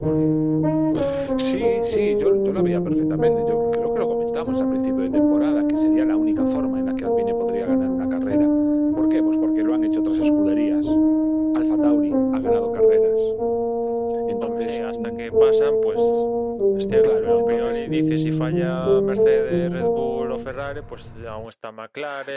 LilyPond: \new Staff \with { instrumentName = "tuba" } { \time 4/4 \tempo 4 = 94 dis4 dis'8 cis'8 c'8 ais8 gis8 g8 | f8 dis8 ais2 c'4 | d'4 dis'4 c'4 ais4 | c'4 d'4 dis'2 |
d'4 dis'4. d'8 c'8 ais8 | a4 ais2. | a4 ais4 g8 a8 ais4 | dis4 f8 g8 a8 f8 ais4 | }